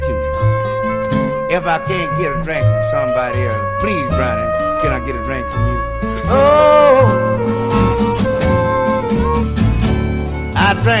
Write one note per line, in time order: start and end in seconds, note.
0.00 1.61 C5
1.61 2.43 C#5
2.49 3.27 D#5
3.27 4.09 C#5
4.09 4.91 D#5
4.91 6.55 C#5
6.57 7.37 C5
7.37 8.19 A#4
8.23 9.01 C5
9.01 9.42 A#4